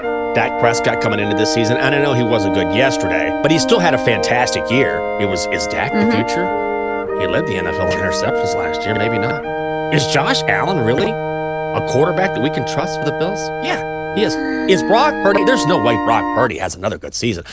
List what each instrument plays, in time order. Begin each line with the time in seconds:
0.00 tuba A#3, trombone D4, horn A#4, trumpet F5
1.15 trombone D#4, tuba D#4, trumpet G5
2.36 tuba D4
3.52 tuba C4, horn C5
4.14 tuba A#3
4.70 tuba G#3, trumpet F5
5.87 tuba A#3, trombone D4, horn A#4
6.47 tuba G#3
7.05 tuba G3, trombone D#4, trumpet D#5
8.24 tuba A#3, trumpet F5
8.84 trombone D4
9.41 tuba D#3, trombone D#4, trumpet G5
14.15 tuba D#4
14.73 trumpet G#5
15.31 tuba D4, trombone F4, trumpet A#5